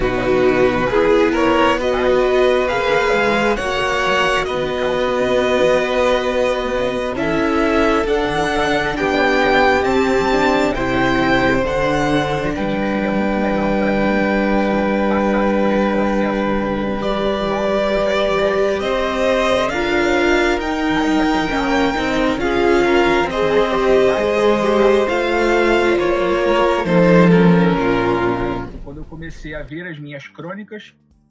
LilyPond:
<<
  \new Staff \with { instrumentName = "violin" } { \time 4/4 \tempo 4 = 67 b'4. cis''8 dis''4 f''4 | fis''4 dis''2. | e''4 fis''4 g''4 a''4 | g''4 fis''4 g''2~ |
g''2. d''4~ | d''4 dis''4 f''4 g''4~ | g''4 f''4 dis''2 | f''4 cis''4 c''8 ais'4. | }
  \new Staff \with { instrumentName = "violin" } { \time 4/4 fis'4 gis'8 ais'8 b'2 | cis''4 b'2. | a'2 g'2 | c''2 b'2~ |
b'1~ | b'4 c''4 ais'2~ | ais'4 gis'8 ais'8 c''2~ | c''4. ais'8 a'4 f'4 | }
  \new Staff \with { instrumentName = "viola" } { \time 4/4 dis'4 e'4 fis'4 gis'4 | fis'1 | e'4 d'2 c'8 d'8 | e'4 d'2.~ |
d'2. g'4~ | g'2 f'4 dis'4 | cis'8 dis'8 f'4 gis'8 g'8 gis'8 g'8 | f'2 dis'8 cis'4. | }
  \new Staff \with { instrumentName = "cello" } { \time 4/4 b,4 b2 ais8 gis8 | ais4 b2. | cis'4 d'4 b4 c'4 | c4 d4 g2~ |
g1~ | g4 c'4 d'4 dis'4 | ais8 c'8 cis'4 c'4 gis4 | a4 ais4 f4 ais,4 | }
>>